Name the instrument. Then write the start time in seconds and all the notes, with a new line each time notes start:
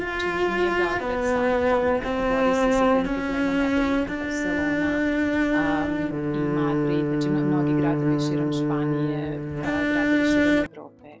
cello
0.00 F4
1.00 B3
2.03 C4
3.05 C#4
4.07 D4
6.10 D3
9.63 D4